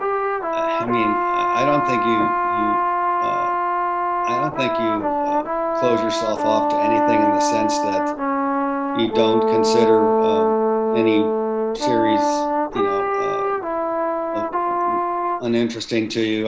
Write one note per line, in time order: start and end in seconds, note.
0.00 0.42 G4
0.42 0.87 E4
0.88 4.52 F4
4.54 4.99 E4
5.00 5.44 D4
5.44 6.35 E4
6.36 8.17 D4
8.17 9.07 C#4
9.08 11.79 A3
11.79 12.69 D4
12.75 13.62 G4
13.62 14.52 E4
14.52 15.43 F4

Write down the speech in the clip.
I mean, I don't think you you uh, I don't think you uh, close yourself off to anything in the sense that you don't consider um, any series you know uh, uh, uninteresting to you.